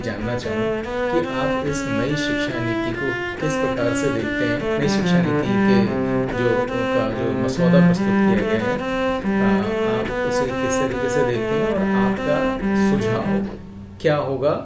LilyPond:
\new Staff \with { instrumentName = "cello" } { \time 4/4 \tempo 4 = 143 c'8 b8 a4 b4 c'4 | cis'4 d'4 e'4 f'4 | c'4 cis'4 d'4 a8 g8 | f8 d8 g4 c4 b4 |
c'4 c4 f4 g4 | a8 b8 c'4 g4 a4 | b4 c'4 b4 a4 | g4 c'4 g4 a8 g8 | }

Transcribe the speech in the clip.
जानना चाहूँ कि आप इस नई शिक्षा नीति को किस प्रकार से देखते हैं? नई शिक्षा नीति के जो, का जो मसौदा प्रस्तुत किया गया है आप उसे किस तरीके से देखते हैं और आपका सुझाव क्या होगा?